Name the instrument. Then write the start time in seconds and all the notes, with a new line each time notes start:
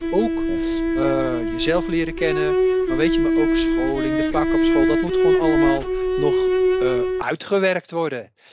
viola
0.01 E4
2.17 F#4
2.87 E4
3.95 D#4
4.34 E4
5.08 F#4
5.41 E4
5.82 F#4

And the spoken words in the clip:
Ook uh, jezelf leren kennen. Maar weet je, maar ook scholing, de vak op school. Dat moet gewoon allemaal nog uh, uitgewerkt worden.